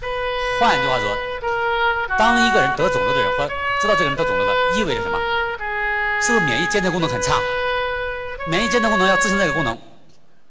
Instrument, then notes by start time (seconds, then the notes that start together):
oboe
0.02 B4
1.41 A#4
2.08 F#4
2.77 B4
3.48 C#5
4.16 B4
4.87 A#4
5.59 G#4
6.99 B4
8.38 C#5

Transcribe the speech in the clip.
换句话说，当一个人得肿瘤的人，或知道这个人得肿瘤的，意味着什么？是不是免疫监测功能很差？免疫监测功能要执行这个功能，